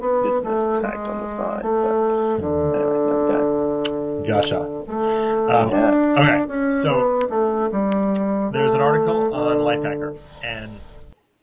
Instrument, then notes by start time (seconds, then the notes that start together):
bassoon
0.00 B3
0.43 A3
0.81 G#3
1.61 A3
2.40 D3
4.87 A3
5.69 D4
6.48 C#4
6.86 B3
7.29 A3
7.71 G3
8.52 A3
9.31 D3